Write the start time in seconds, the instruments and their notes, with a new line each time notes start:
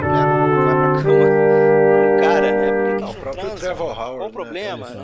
0.00 tuba D3, trombone D4, horn F#4, trumpet A4
0.54 trombone C4
1.02 tuba G3, trombone A#3, horn D4, trumpet G4